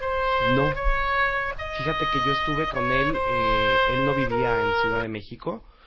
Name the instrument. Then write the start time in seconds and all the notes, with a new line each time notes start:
oboe
0.00 C5
0.75 C#5
1.58 D#5
2.74 C#5
3.13 C5
4.30 A#4